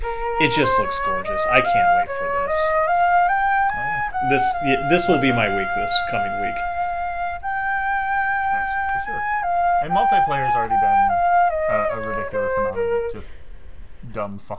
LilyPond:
\new Staff \with { instrumentName = "flute" } { \time 4/4 \tempo 4 = 146 ais'4. c''8 cis''4 dis''4 | f''4 cis''4 dis''4 f''4 | g''4 gis''4 fis''4 f''4~ | f''1~ |
f''2 g''2~ | g''2 gis''4 f''4 | g''4 gis''4 g''4 f''4 | dis''4 cis''4 c''4 ais'4 | }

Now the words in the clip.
it just looks gorgeous. I can't wait for this. Oh yeah, This yeah, this will be my week this coming week. Nice. for sure. And multiplayer's already been uh, a ridiculous amount of just dumb fun.